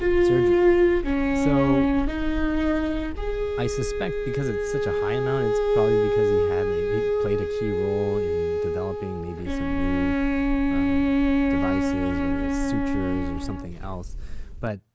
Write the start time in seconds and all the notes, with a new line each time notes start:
0.00 F4
1.03 C#4
2.07 D#4
3.16 G#4
9.44 C#4